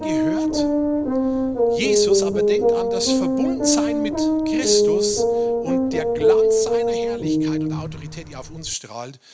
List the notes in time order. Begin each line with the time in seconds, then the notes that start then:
0.00 D#4
0.52 D4
1.05 C4
1.54 A#3
1.82 G#3
2.06 G3
2.32 G#3
2.61 A#3
3.05 C4
3.59 D4
4.12 D#4
4.62 G#3
5.16 A#3
5.65 C4
5.93 A#3
6.19 A3
6.67 A#3
7.21 D#3